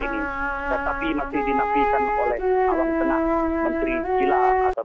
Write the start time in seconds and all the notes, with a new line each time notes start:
0.00 C#4
1.32 G#4
2.38 F#4
2.71 E4
4.04 F#4